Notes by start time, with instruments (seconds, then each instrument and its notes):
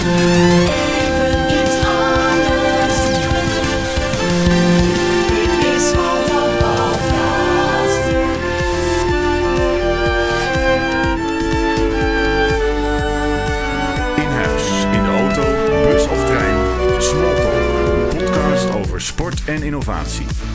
0.00 cello F3, viola F4, violin C5 A5
0.69 cello C4, viola E4, violin G5
4.17 cello F3, viola F4, violin A5
4.91 cello F4
5.27 cello E4
5.59 cello D4, violin D5
5.93 cello C4
6.29 cello A#3, violin G5
6.99 cello C4, viola E4, violin C5
7.35 cello D4, viola F4
7.67 cello E4, viola G4
8.03 cello C4, viola E4
8.38 cello F4, viola F4, violin A5
8.73 cello E4
9.10 cello D4, violin D5
9.42 cello C4
9.78 cello A#3, violin G5
10.45 cello C4, viola E4, violin C5
10.86 violin A#4
11.16 cello C#4, violin A4 A5
11.91 violin G5
12.57 viola D4, cello D4, violin F#5
13.61 cello C#4
13.98 cello B3, violin B4
14.30 cello A3
14.68 cello G3, violin E5
15.34 cello A3, viola C#4, violin A4
15.70 violin D5
16.06 cello A#3, violin G4 E5
16.41 violin F#4
16.75 viola F#3, cello B3, violin D5
17.45 cello B2, viola G#3, violin F4
18.16 cello F#3, viola A#3, violin F#4 C#5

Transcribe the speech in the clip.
Even iets anders. Dit is Smalltalk Podcast. In huis, in de auto, bus of trein. Smalltalk, een podcast over sport en innovatie.